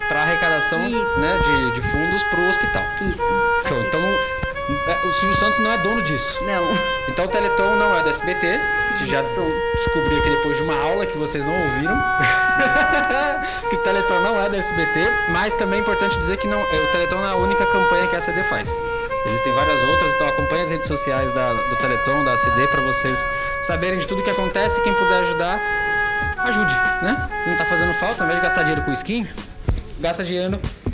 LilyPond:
\new Staff \with { instrumentName = "oboe" } { \time 4/4 \tempo 4 = 66 gis'4 ais'4 gis'4. ais'8 | c''4 cis''2 c''4 | ais'4 gis'4 ais'2~ | ais'8 gis'8 fis'2 ais'4 |
gis'4 ais'4 c''4 ais'4 | gis'8 ais'8 c''2 cis''4~ | cis''2~ cis''8 b'8 ais'4 | gis'4 fis'4 gis'4 fis'4 | }